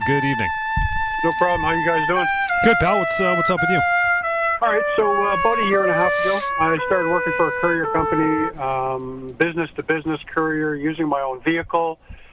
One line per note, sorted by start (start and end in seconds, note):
0.00 2.14 A5
2.15 2.48 G5
2.48 2.84 F5
2.84 3.56 E5
3.56 4.23 F5
4.23 4.58 E5
4.64 5.00 D5
5.00 5.71 C#5
5.71 6.40 D5
6.40 6.75 C#5
6.78 7.83 B4
7.83 8.54 A4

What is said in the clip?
Good evening. No problem. How you guys doing? Good, pal. What's, uh, what's up with you? All right, so uh, about a year and a half ago, I started working for a courier company, um, business to business courier, using my own vehicle.